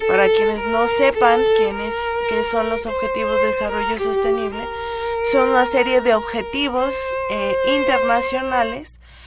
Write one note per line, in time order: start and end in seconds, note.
0.00 0.54 A4
0.56 1.12 A#4
1.14 1.71 A4
1.71 2.84 A#4
2.87 3.67 C5
3.67 3.96 A#4
3.98 4.51 G4
4.51 6.77 A#4
6.77 8.75 C5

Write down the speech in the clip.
Para quienes no sepan quiénes qué son los objetivos de desarrollo sostenible, son una serie de objetivos eh, internacionales